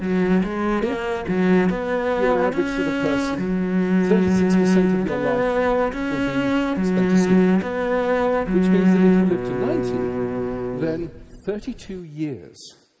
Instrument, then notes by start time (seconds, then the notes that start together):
cello
0.00 F#3
0.43 G#3
0.83 A#3
1.28 F#3
1.69 B3
2.52 C#4
3.38 F#3
5.07 B3
5.92 C#4
6.76 F#3
7.62 B3
8.46 F#3
9.30 B2